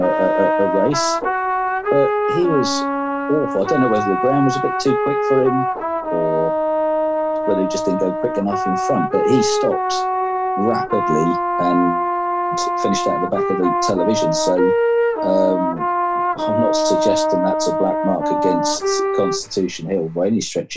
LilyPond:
\new Staff \with { instrumentName = "trombone" } { \time 4/4 \tempo 4 = 99 dis'4. e'8 fis'4 gis'4 | cis'2 fis'2 | gis'4 fis'8 e'8 dis'2~ | dis'2 fis'4 gis'4 |
fis'2 f'2~ | f'2 g'8 f'8 dis'4 | ais'4 dis'4 f'4 dis'4~ | dis'2 d'4 g'4 | }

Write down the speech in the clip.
a, a, a, race, but he was awful. I don't know whether the ground was a bit too quick for him or whether he just didn't go quick enough in front. But he stopped rapidly and finished out the back of the television. So um, I'm not suggesting that's a black mark against Constitution Hill by any stretch